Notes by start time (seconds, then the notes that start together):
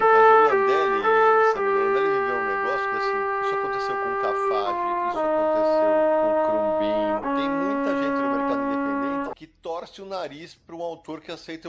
0.00 A4
0.50 G4
1.03 A4
1.55 G4
4.65 F4
5.15 D#4
7.23 C#4